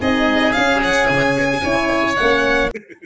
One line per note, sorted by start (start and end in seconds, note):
0.00 0.55 C4
0.00 0.54 D#4
0.00 1.62 G#4
0.00 0.52 D#5
0.52 1.61 C#4
0.52 1.09 C#4
0.52 0.79 F5
0.83 1.06 F#5
1.06 1.63 C#3
1.06 2.15 G#5
1.61 2.17 C#4
1.61 2.15 E4
1.61 2.71 C#5
2.15 2.71 A#3
2.15 2.70 C#4
2.15 2.69 F#5